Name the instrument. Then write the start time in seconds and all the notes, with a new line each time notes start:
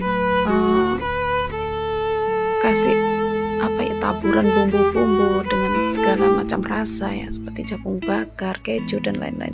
violin
0.00 B4
0.48 F#4
1.00 B4
1.51 A4
4.22 E4
4.42 A4
4.71 G4
4.94 F#4
5.44 B4
5.96 A4
6.18 G4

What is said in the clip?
uh, kasih apa ya taburan bumbu-bumbu dengan segala macam rasa ya seperti jagung bakar keju dan lain-lain